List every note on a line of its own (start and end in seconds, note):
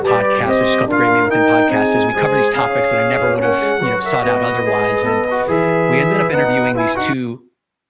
0.00 0.42 G3
0.00 0.89 G4
0.00 0.44 B4
0.00 0.47 D5
0.46 0.86 C4
0.46 0.87 C5
0.46 0.89 D#5
0.86 1.27 D4
0.86 1.29 F4
0.86 1.71 A#4
0.86 1.30 F5
1.27 1.68 D#4
1.27 2.13 D#4
1.27 1.71 G5
1.68 2.10 C4
1.68 2.12 G#4
1.68 2.54 G#5
2.13 2.54 G#3
2.13 3.38 G#4
2.13 2.55 C5
2.54 3.17 C#4
2.54 3.81 C#5
2.54 3.38 F5
3.21 3.41 B3
3.38 3.60 A#3
3.38 3.80 C#4
3.38 4.03 F#5
3.60 3.78 G#3
3.78 4.20 F#3
3.78 4.65 F#4
3.78 4.02 B4
4.03 4.21 A#4
4.03 4.22 E5
4.21 4.65 B3
4.21 7.13 B4
4.21 5.48 D#5
4.65 5.02 G#3
4.65 5.04 G#4
5.02 5.44 B3
5.02 5.25 A4
5.30 5.47 F#4
5.47 6.31 E3
5.47 6.31 G#4
5.47 6.32 E5
6.32 6.74 B3
6.32 6.74 D#4
6.32 6.74 F#5
6.75 6.95 E4
6.75 6.96 E4
6.75 6.96 G#5
6.95 7.13 D#4
6.95 7.13 F#4
6.95 7.13 F#5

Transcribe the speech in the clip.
podcast, which is called the Great Man Within Podcast, is we cover these topics that I never would have you know sought out otherwise. And we ended up interviewing these two